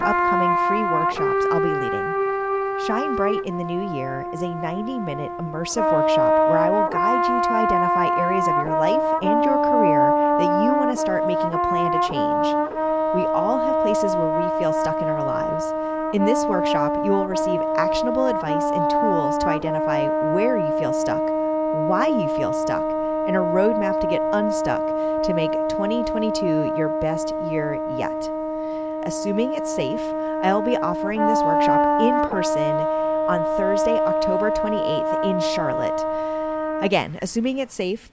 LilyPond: \new Staff \with { instrumentName = "trombone" } { \time 4/4 \tempo 4 = 52 f'4 g'2 f'4~ | f'4 dis'4 f'4. dis'8 | d'4. dis'8 f'8 d'8 dis'4~ | dis'2 d'4 dis'4 |
d'4 dis'2.~ | dis'1~ | dis'2. d'4 | dis'1 | }